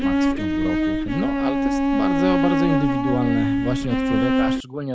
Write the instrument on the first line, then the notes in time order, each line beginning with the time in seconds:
viola
0.00 C#4
0.37 D#4
1.07 C#4
3.88 C4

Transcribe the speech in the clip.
max w ciągu roku. No, ale to jest bardzo, bardzo indywidualne właśnie od człowieka, a szczególnie